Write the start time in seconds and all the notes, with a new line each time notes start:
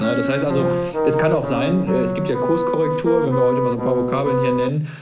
0.00 C#4
0.48 F3
0.92 D#3
1.41 C#3
1.86 F#3
2.32 B3
3.04 A#3
3.30 B3
3.76 B2
4.22 B3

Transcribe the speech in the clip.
Ne? Das heißt also, ja. es kann auch sein, äh, es gibt ja Kurskorrektur, wenn wir heute mal so ein paar Vokabeln hier nennen.